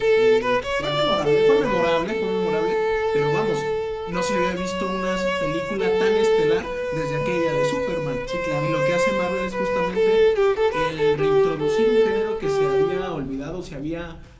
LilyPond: \new Staff \with { instrumentName = "violin" } { \time 4/4 \tempo 4 = 145 a'4 b'8 cis''8 d''4 a'4 | b'4 a'2.~ | a'2 b'4 cis''4~ | cis''2 a'2 |
b'1 | c''2. b'4 | a'4 g'8 a'8 b'8 a'8 g'4 | a'2 g'2 | }